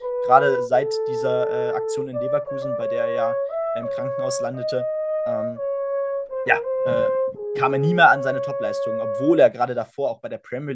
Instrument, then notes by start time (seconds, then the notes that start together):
horn
0.00 B4
0.70 A4
2.12 D5
2.45 C#5
2.62 D5
2.79 C#5
3.49 E5
3.82 C#5
4.53 D#5
5.55 C#5
6.29 C5
6.46 A#4
6.63 C5
7.35 G#4
8.03 C#5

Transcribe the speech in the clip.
Gerade seit dieser äh, Aktion in Leverkusen, bei der er ja im Krankenhaus landete. Ähm, ja, äh, kam er nie mehr an seine Topleistungen, obwohl er gerade davor auch bei der Premier